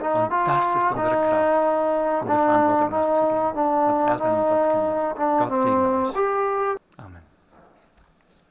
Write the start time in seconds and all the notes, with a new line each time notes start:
0.00 D#4
0.30 F4
0.96 D#4
2.27 D4
2.90 D#4
3.54 D4
4.18 D#4
5.16 D4
5.48 C4
6.15 G4